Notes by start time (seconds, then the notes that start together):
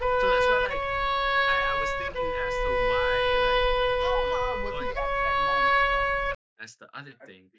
0.00 B4
0.69 C#5
2.14 B4
4.94 C#5